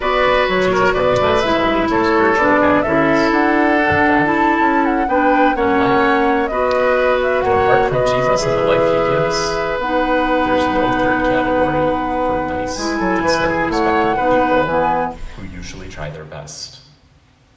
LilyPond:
<<
  \new Staff \with { instrumentName = "flute" } { \time 4/4 \tempo 4 = 127 d''4 cis''4 d''4 e''4 | cis''4 d''4 e''4 fis''4~ | fis''4 a''4~ a''16 fis''8 g''4 fis''16~ | fis''4.~ fis''16 dis''4. e''8 fis''16~ |
fis''8. dis''4 e''2~ e''16~ | e''8. fis''2.~ fis''16~ | fis''2. gis''4~ | gis''4 fis''2 gis''4 | }
  \new Staff \with { instrumentName = "oboe" } { \time 4/4 b'4. ais'8 b'2 | a'4. gis'8 a'2~ | a'2~ a'8. b'4 cis''16~ | cis''4.~ cis''16 b'2 cis''16~ |
cis''8. b'2.~ b'16~ | b'1~ | b'2.~ b'8 a'8 | b'8 gis'8 cis''4 b'2 | }
  \new Staff \with { instrumentName = "clarinet" } { \time 4/4 fis'2. e'4~ | e'4 d'4 e'2 | d'4 e'4.~ e'16 d'4 cis'16~ | cis'4.~ cis'16 fis'2~ fis'16~ |
fis'4.~ fis'16 gis'2~ gis'16~ | gis'8. dis'2.~ dis'16~ | dis'2. e'4~ | e'2 dis'4 b4 | }
  \new Staff \with { instrumentName = "bassoon" } { \time 4/4 b4 fis4 b8 a8 gis4 | a4 b4 cis'4 d'4~ | d'4.~ d'16 cis'4 b4 ais16~ | ais4.~ ais16 b2 ais16~ |
ais8. b4 e2~ e16~ | e8. b2.~ b16~ | b2. gis8 fis8 | e4 a4 b4 e4 | }
>>